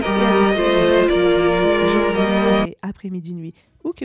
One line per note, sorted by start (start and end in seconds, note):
0.00 0.54 G4
0.00 0.53 A#4
0.00 1.07 D#5
0.06 0.55 G3
0.54 1.08 A3
0.54 2.13 F4
0.54 1.09 C5
1.07 1.62 A#3
1.07 2.65 A#4
1.07 2.14 D5
1.62 2.12 G#3
2.12 2.65 G3
2.12 2.65 A#3
2.12 2.65 D#5